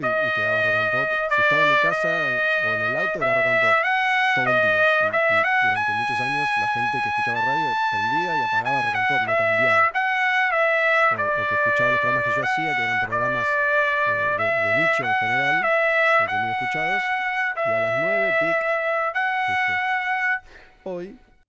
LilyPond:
\new Staff \with { instrumentName = "trumpet" } { \time 4/4 \tempo 4 = 94 dis''2 d''4 dis''4~ | dis''4 e''4 fis''4 dis''4 | e''8 fis''8 gis''2~ gis''8 a''8~ | a''4. gis''8 fis''8 e''4 fis''8~ |
fis''8 e''4 d''2 fis''8~ | fis''8 d''2 e''4 fis''8~ | fis''8 e''4 fis''2 e''8~ | e''2 fis''2 | }